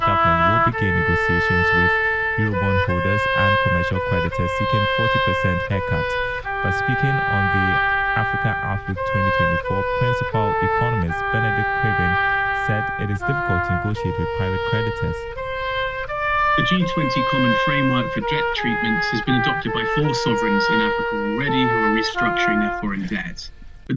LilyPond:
\new Staff \with { instrumentName = "oboe" } { \time 4/4 \tempo 4 = 84 e'4 a'2~ a'8 b'8 | c''4. b'8 c''2 | b'4 g'2.~ | g'8 c''4 b'4 a'4 g'8~ |
g'2~ g'8 f'4 ais'8~ | ais'4. c''4 d''4 c''8~ | c''4. ais'8 gis'4 g'8 a'8 | ais'2 a'4 f'4 | }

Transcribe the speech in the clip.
government will begin negotiations with Eurobond holders and commercial creditors seeking 40% haircut. But speaking on the Africa Outlook 2024, principal economist Benedict Craven said it is difficult to negotiate with private creditors. The G20 Common Framework for Debt Treatments has been adopted by four sovereigns in Africa already who are restructuring their foreign debt. But